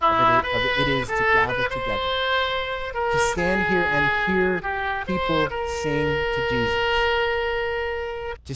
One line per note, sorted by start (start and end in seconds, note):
0.01 0.42 E4
0.42 1.06 B4
1.08 1.48 A4
1.48 1.69 B4
1.70 2.94 C5
2.94 3.36 A#4
3.36 4.62 G#4
4.62 5.04 G4
5.07 5.49 C5
5.49 8.35 A#4